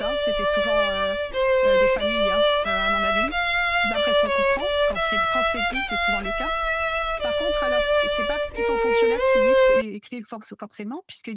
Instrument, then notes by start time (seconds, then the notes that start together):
violin
0.00 D5
1.33 C5
1.99 D5
2.64 E5
3.31 F5
3.94 D5
4.26 C#5
4.59 D5
4.94 E5
5.56 F5
5.74 G5
5.88 F5
6.23 E5
7.19 D5
8.55 A#4
9.17 C5